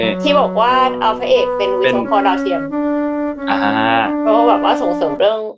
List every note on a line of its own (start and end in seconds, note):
0.00 0.66 F#3
0.66 1.33 B2
1.34 2.01 B3
2.02 2.69 C#4
2.69 3.36 D4
3.36 4.02 C#4
4.02 5.19 D4